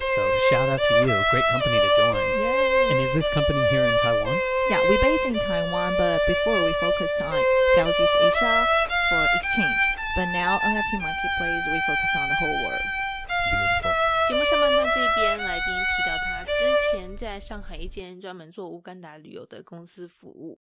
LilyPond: \new Staff \with { instrumentName = "violin" } { \time 4/4 \tempo 4 = 113 c''4. d''8 e''4 d''4 | c''2 d''2 | c''2 d''2~ | d''4.~ d''16 c''4 d''4 e''16~ |
e''8. f''4 g''4 a''4~ a''16~ | a''8. g''2.~ g''16~ | g''4 f''4 e''4 d''4 | e''4 fis''2 d''4 | }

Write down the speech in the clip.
So shout out to you. Great company to join. Yeah. And is this company here in Taiwan? Yeah, we based in Taiwan, but before we focused on Southeast Asia for exchange. But now NFT marketplace, we focus on the whole world. Beautiful. 节目上半段这边，来宾提到他之前在上海一间专门做乌干达旅游的公司服务。